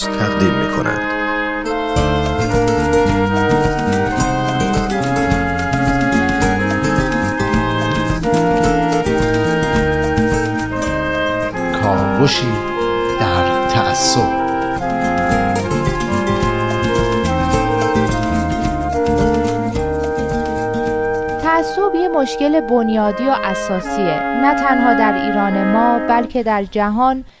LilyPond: <<
  \new Staff \with { instrumentName = "flute" } { \time 4/4 \tempo 4 = 73 dis''4 c''4 f''2 | fis''2 f''4. fis''8 | gis''2 f''4 g''4~ | g''4 dis''4 gis''2 |
g''2 f''4 gis''4~ | gis''4 g''4 f''2 | g''1 | dis''4 f''2 dis''4 | }
  \new Staff \with { instrumentName = "oboe" } { \time 4/4 ais'4 gis'4 c''4 ais'4~ | ais'4 c''4 gis'2~ | gis'4 c''4 ais'2~ | ais'4 c''4 gis'8 ais'8 c''4~ |
c''4. ais'8 gis'4 c''4~ | c''2. ais'4~ | ais'1 | c''4 gis'2. | }
  \new Staff \with { instrumentName = "clarinet" } { \time 4/4 dis'2. d'4 | dis'2 cis'2 | dis'2 d'4 dis'4~ | dis'2 c'4 f'4~ |
f'4 e'4 c'4 f'4~ | f'4 dis'2 d'4 | dis'1~ | dis'4 cis'2 dis'4 | }
  \new Staff \with { instrumentName = "bassoon" } { \time 4/4 g4 gis4 a4 ais4 | dis4 gis4 cis4 cis'4 | c'4 gis4 ais4 dis4~ | dis4 gis4 f8 g8 gis8 ais8 |
c'4 c4 f4. g8 | gis8 ais8 c'8 ais8 gis4 ais4 | dis1 | gis4 cis4 cis'4 c'4 | }
>>